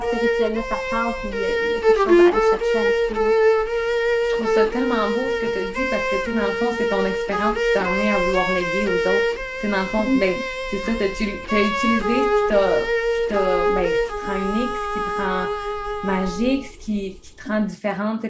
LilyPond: \new Staff \with { instrumentName = "viola" } { \time 4/4 \tempo 4 = 115 ais'4 c''4. ais'4 a'16 g'16 | f'8 a'8 ais'4 a'4 ais'4~ | ais'8 a'8 ais'2 c''4 | ais'2 gis'8 ais'8 c''4 |
cis''8 c''8 ais'4 c''2~ | c''2 cis''4 gis'4 | ais'4. gis'4 ais'8 gis'4~ | gis'1 | }